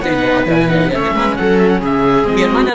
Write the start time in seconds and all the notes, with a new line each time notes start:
0.00 B3 D#4 B4 F#5
0.46 E3 E4 G#5
0.68 D#4 F#5
0.90 A3 C#4 C#5 E5
1.14 G#3 B4
1.35 F#3 A4 F#5
1.58 E5
1.67 F#5
1.80 C#3 G#4 E5
2.23 G#3 C4 D#5
2.49 F#4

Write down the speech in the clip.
tengo? A través de la vida de mi hermana. Mi hermana